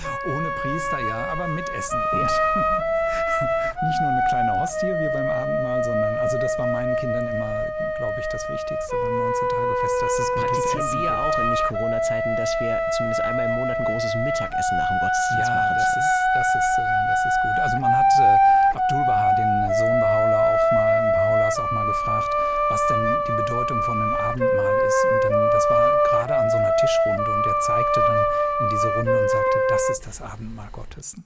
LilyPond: \new Staff \with { instrumentName = "flute" } { \time 4/4 \tempo 4 = 64 cis''2 dis''4 e''4 | fis''4 dis''2.~ | dis''4. b'2 dis''8~ | dis''8 e''2. fis''8~ |
fis''2. g''4 | fis''4 e''2 d''4~ | d''2 c''4 d''4 | e''4 d''2 c''4 | }